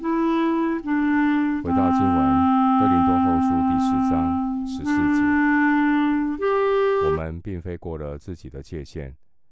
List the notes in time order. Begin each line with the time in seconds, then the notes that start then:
0.00 E4
0.83 D4
1.63 C4
4.82 D4
6.38 G4